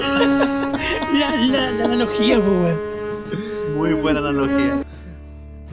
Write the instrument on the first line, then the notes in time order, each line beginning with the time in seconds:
double bass
0.00 C#4
0.75 D#4
1.48 G#3
4.45 C#4